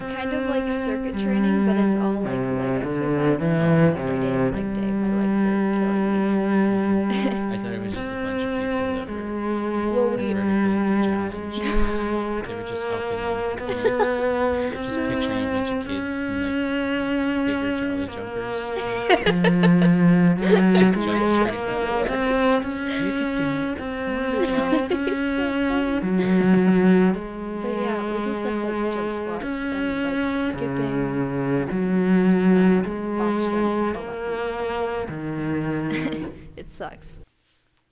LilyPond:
\new Staff \with { instrumentName = "cello" } { \time 4/4 \tempo 4 = 53 c'4 g4 c8 d8 e8 c8 | g2. c'4 | gis4 g4 gis4 ais4 | b4 c'4 cis'2 |
ais4 f4 fis8 gis8 ais8 c'8 | cis'4 c'4 cis'4 fis4 | gis2 cis'4 cis4 | fis4 gis4 ais4 dis4 | }